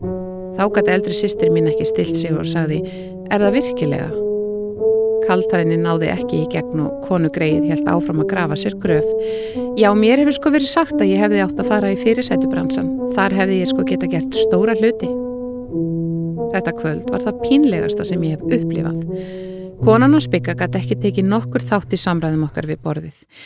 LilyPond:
\new Staff \with { instrumentName = "tuba" } { \time 4/4 \tempo 4 = 88 fis4 gis4 a4 e4 | fis4 b4 gis4 a4~ | a4 b4 cis'4 d'4 | g4 a4 b4 cis'4 |
d'4 b4 c'4 b4 | c'4 a4 b4 e4 | ais4 b8 ais8 gis8 fis8 e4 | fis4 b,2. | }